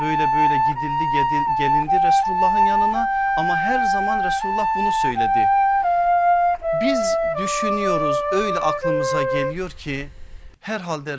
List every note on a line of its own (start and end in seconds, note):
0.00 0.73 A5
0.75 1.47 A#5
1.47 1.84 A5
1.87 2.22 G5
2.22 2.93 A5
2.93 4.39 G5
4.39 5.12 A5
5.15 5.83 G5
5.83 6.56 F5
6.61 7.34 E5
7.34 8.81 D5
8.81 9.54 C5